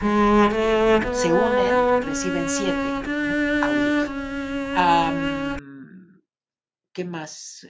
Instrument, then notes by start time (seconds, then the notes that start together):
cello
0.01 G#3
0.51 A3
1.03 B3
2.02 C#4
3.05 D4
4.06 C#4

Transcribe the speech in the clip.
em, se unen, reciben siete audios. ¿Qué más?